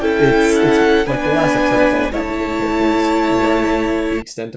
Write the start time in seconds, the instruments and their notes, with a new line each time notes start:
0.00 cello C#4, viola E4, violin A4 G5
0.55 violin F#5
1.06 cello B3, viola D4, violin B4 G#5
2.11 cello A3, viola E4, violin C#5 A5